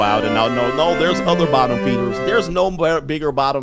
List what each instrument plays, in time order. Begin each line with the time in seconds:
0.00 cello B3, viola D4, violin D5 G5
0.23 violin F5
0.43 cello C4, viola G4, violin C5 E5
0.83 cello A3, viola C4, violin F5
1.05 cello G3, violin E5
1.24 cello F3, viola A4, violin D5
1.47 cello D3
1.67 cello G3, viola G4, violin B4
2.09 cello C3, violin C5 E5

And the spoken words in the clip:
out, and now no, no, there's other bottom feeders. There's no bigger bottom